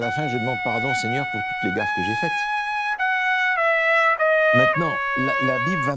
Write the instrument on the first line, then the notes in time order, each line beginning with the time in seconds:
trumpet
0.01 F#5
1.78 G#5
2.98 F#5
3.56 E5
4.18 D#5
4.73 C#5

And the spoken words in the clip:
la fin je demande pardon Seigneur pour toutes les gaffes que j'ai faites. Maintenant, la, la, Bible va